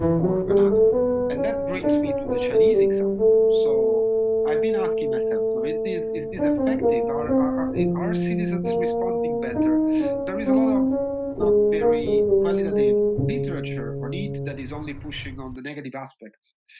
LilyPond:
\new Staff \with { instrumentName = "tuba" } { \time 4/4 \tempo 4 = 132 e8 fis8 g8 a8 b4 cis'4 | d'8 cis'8 b8 a8 g4 a4~ | a1~ | a2 d'8 c'8 ais4 |
c'4 f2 ais4~ | ais4 dis'4 cis'4 c'4 | cis'4 gis4 ais8 gis8 g4 | gis4 cis2. | }